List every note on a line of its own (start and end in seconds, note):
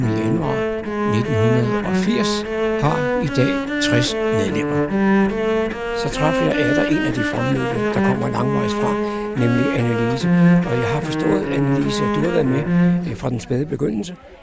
0.01 0.42 A2
0.43 0.84 A3
0.84 1.25 G#3
1.25 1.63 A3
1.63 1.84 G#3
1.85 2.05 F#3
2.06 2.45 G#3
2.45 2.85 A3
2.86 3.27 B3
3.28 3.68 C#4
3.68 4.07 D4
4.07 4.47 A3
4.50 4.89 D3
4.89 5.30 G3
5.30 5.71 A3
5.72 6.13 A#3
6.13 6.51 C4
6.51 6.92 D4
6.92 7.12 D#4
7.15 7.36 D4
7.36 7.56 C4
7.56 7.75 A#3
7.75 7.95 G#3
7.95 8.14 G3
8.14 9.37 G#3
9.38 9.79 C#4
9.79 10.20 A#3
10.22 10.63 F3
10.63 11.02 A#3
11.02 11.43 D#3
11.44 11.83 C#3
11.83 12.24 G#3
12.25 12.44 A#3
12.44 12.64 A#2
12.65 13.06 F3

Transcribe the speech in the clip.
januar 1980, har i dag 60 medlemmer. Så træffer jeg Adder, en af de fremmødte, der kommer langvejs fra, nemlig Annelise. Og jeg har forstået, Annelise, at du har været med øh, fra den spæde begyndelse.